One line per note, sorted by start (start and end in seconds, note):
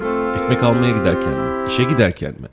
0.00 0.34 A3
0.00 2.02 C4
0.00 1.35 F4
0.00 0.68 A4
0.34 0.66 A#3
0.66 2.01 C4
0.66 2.03 G4
1.36 2.03 E4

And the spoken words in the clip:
Ekmek almaya giderken mi? İşe giderken mi?